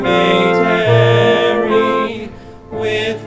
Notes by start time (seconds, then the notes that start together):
0.00 F3 C4 A4 F5
0.84 A#2 A#3 F4 D5
1.24 A#3
1.69 A3 C4 C5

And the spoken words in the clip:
may tarry, with